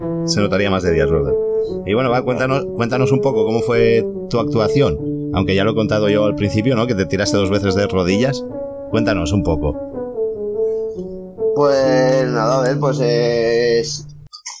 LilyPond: \new Staff \with { instrumentName = "tuba" } { \time 4/4 \tempo 4 = 145 e4 fis4 gis4 a4 | fis4 cis4 fis4 gis4 | a4 g4 fis8 d8 a4 | d2~ d8 d'4 cis'8~ |
cis'4. d'4 ais4 b8~ | b8 cis'4 d'2 cis'8 | b8 a8 gis8 a4 fis4 a8~ | a8 d2.~ d8 | }